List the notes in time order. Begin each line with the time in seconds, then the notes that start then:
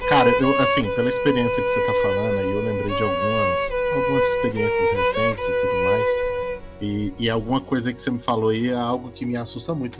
0.00 B4
0.41 C#5
0.83 B4
2.88 C#5
3.69 B4
4.55 A#4
4.95 B4
5.13 C#5
5.37 B4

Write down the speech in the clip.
Cara, eu, assim, pela experiência que você tá falando, aí eu lembrei de algumas, algumas experiências recentes e tudo mais. E, e alguma coisa que você me falou aí é algo que me assusta muito